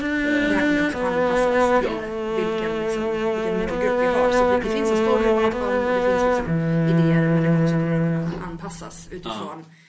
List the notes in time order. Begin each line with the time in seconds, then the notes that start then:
0.00 D4
0.93 B3
1.83 A3
3.69 B3
4.63 A3
5.52 B3
6.46 E3